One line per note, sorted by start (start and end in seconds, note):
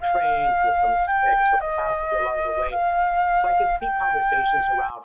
0.00 1.07 F5
1.07 1.60 G5
1.60 2.69 D#5
2.70 3.79 F5
3.80 4.89 G5